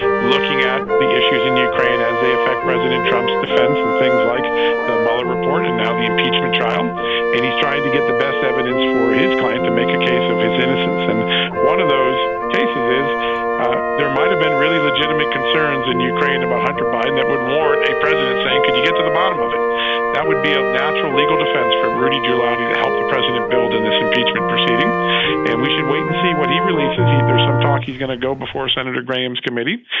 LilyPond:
<<
  \new Staff \with { instrumentName = "trumpet" } { \time 4/4 \tempo 4 = 69 d''4 f''4 d''4 c''4 | f''4 d''4 c''2 | d''2 e''4 f''4~ | f''4~ f''16 c''4 d''4. dis''16~ |
dis''16 f''4 d''4 c''4 d''8.~ | d''16 dis''4 f''8 dis''8 d''4 dis''8.~ | dis''16 c''4 d''4.~ d''16 dis''4 | d''4 c''2 ais'4 | }
  \new Staff \with { instrumentName = "horn" } { \time 4/4 ais'4 c''4. ais'8 a'8 ais'8 | c''4 ais'4 a'2 | ais'4. a'8 g'4 a'4~ | a'4~ a'16 c''4 ais'4.~ ais'16~ |
ais'16 c''4 ais'4 a'4 ais'8.~ | ais'4~ ais'16 c''4 ais'4.~ ais'16~ | ais'16 c''4 ais'2~ ais'8.~ | ais'2~ ais'8 a'8 f'4 | }
  \new Staff \with { instrumentName = "trombone" } { \time 4/4 g'4 f'2. | c'4 d'8 dis'8 f'2~ | f'2 c'2~ | c'4~ c'16 f'2~ f'8.~ |
f'1~ | f'16 g'4 f'2 g'8.~ | g'16 f'2~ f'8. dis'4 | f'4 g'4 f'8. dis'16 d'4 | }
  \new Staff \with { instrumentName = "tuba" } { \time 4/4 g4 a4 ais4 f8 g8 | a4 ais4 f2 | ais2 c'4 f4~ | f4~ f16 a4 ais4.~ ais16~ |
ais16 a4 ais4 f4 ais8.~ | ais16 a8 g8 a4 ais4 g8.~ | g16 a4 ais4 gis8. g4 | f4 dis4 f4 ais,4 | }
>>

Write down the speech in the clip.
looking at the issues in Ukraine as they affect President Trump's defense and things like the Mueller report and now the impeachment trial. And he's trying to get the best evidence for his client to make a case of his innocence. And one of those cases is uh, there might have been really legitimate concerns in Ukraine about Hunter Biden that would warrant a president saying, "Could you get to the bottom of it?" That would be a natural legal defense for Rudy Giuliani to help the president build in this impeachment proceeding, and we should wait and see what he releases. He, there's some talk he's going to go before Senator Graham's committee